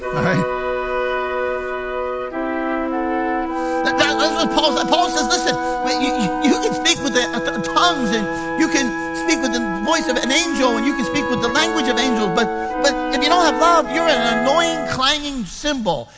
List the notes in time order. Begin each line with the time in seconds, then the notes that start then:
0.00 B3 F#4 B4 D#5
2.30 C4 E4 G4 E5
2.89 A4 F#5
3.46 B3 B4 G5
4.02 A3
4.60 B3 F#5
5.77 D#4
6.92 E3 E4 G#5
9.22 E4
9.82 D#4
10.39 C#4 C#5
11.00 B3
11.55 A3 F#5
12.68 B3 D#4 B4
13.26 A4
13.82 E3 B3 G#4 E5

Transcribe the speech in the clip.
All right? That, that, that's what Paul says. Paul says, listen, you, you, can speak with the uh, tongues and you can speak with the voice of an angel and you can speak with the language of angels, but, but if you don't have love, you're an annoying, clanging cymbal.